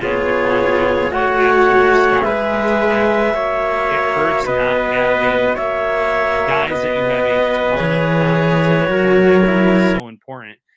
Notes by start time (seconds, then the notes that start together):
0.00 B3 F4 G#4 C#5
1.11 A3 F#4 C#5 F#5
2.21 G#3 G#4 B4 E5
3.33 A#3 F#4 C#5
4.45 B3 B4 D#5
5.55 A#3 C#5 E5
6.67 B3 B4 D#5
7.76 E3 G#4 C#5
8.86 F#3 F#4 A#4
9.45 E4